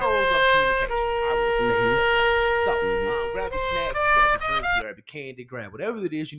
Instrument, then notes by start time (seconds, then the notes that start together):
oboe
0.00 C5
0.89 A#4
3.51 C5
3.93 D5
4.40 D#5
4.62 F5